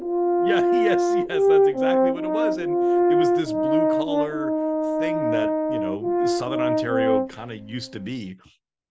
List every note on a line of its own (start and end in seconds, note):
0.00 1.29 F4
1.30 1.73 G4
1.73 2.14 C4
2.14 2.57 D#4
2.58 3.43 F4
3.43 4.06 D#4
4.06 4.27 D4
4.30 6.01 D#4
6.01 6.44 F4
6.46 6.86 D#4
6.86 7.29 C4